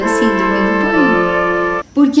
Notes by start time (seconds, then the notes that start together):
0.00 A3 E4 A4 C5
0.49 G3
0.91 F3 F4 D5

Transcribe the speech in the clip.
a síndrome do pânico. Porque